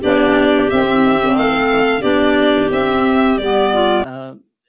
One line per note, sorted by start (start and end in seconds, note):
0.00 0.71 B3
0.00 0.69 D4
0.00 1.35 G4
0.00 0.69 D5
0.69 1.36 C4
0.69 2.02 C4
0.69 1.36 E5
1.35 2.02 A3
1.35 2.01 A4
1.35 2.01 F5
2.01 2.70 B3
2.01 2.69 D4
2.01 3.69 G4
2.01 2.69 D5
2.71 3.37 C4
2.71 3.39 C4
2.71 3.37 E5
3.37 4.04 G3
3.37 4.04 B3
3.37 4.04 D5
3.72 4.04 F4